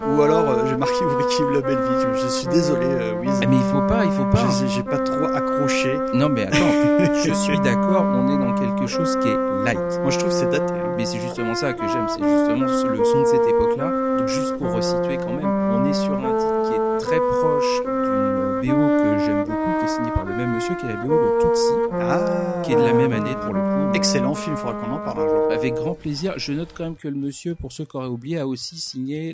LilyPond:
\new Staff \with { instrumentName = "bassoon" } { \time 4/4 \tempo 4 = 74 a4 b4 c'4 f4 | g2 c'2 | d'4 g2 c'4 | f2 f'8 e'8 d'8 c'8 |
ais4 c'4 f4 g4 | a4 b4 c'4 d'4 | dis'4 f'4 ais4 f4 | ais8 gis8 g4 gis4 dis4 | }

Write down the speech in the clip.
Ou alors euh, j'ai marqué Ricky la belle vie. Je suis désolé, euh, Wiz. Ah, mais il faut pas, il faut pas. J'ai pas trop accroché. Non mais attends, je suis d'accord, on est dans quelque chose qui est light. Moi je trouve c'est daté. Hein. Mais c'est justement ça que j'aime, c'est justement le son de cette époque-là. Donc juste pour resituer quand même, on est sur un titre qui est très proche d'une BO que j'aime beaucoup, qui est signée par le même monsieur, qui est la BO de Ah. qui est de la même année pour le coup. Donc, Excellent film, faudra qu'on en parle un jour. avec grand plaisir. Je note quand même que le monsieur, pour ceux qui auraient oublié, a aussi signé